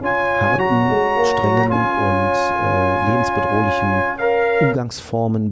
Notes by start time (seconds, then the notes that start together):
0.00 C#4 F4 C#5 G#5
0.56 F#3 F#4 A#5
0.89 G#3
1.16 A#3
1.42 F#3
1.68 C#4 F4 G#5
4.18 A#4 F5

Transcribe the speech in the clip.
harten, strengen und äh, lebensbedrohlichen Umgangsformen